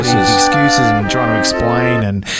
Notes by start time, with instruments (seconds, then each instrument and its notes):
0.00 double bass B3, clarinet D4, oboe D5, flute G5
0.51 flute F5
1.01 double bass C4, clarinet D#4, oboe G4, flute D#5
1.51 clarinet F4, oboe A4